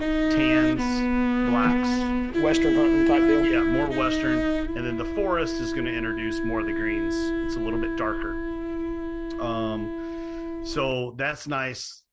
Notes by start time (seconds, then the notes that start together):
0.00 D#4
0.77 B3
2.34 E4
3.90 D#4
4.66 E4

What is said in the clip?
tans, blacks, western hunting type deal. Yeah, more western. And then the forest is going to introduce more of the greens. It's a little bit darker. Um, so that's nice.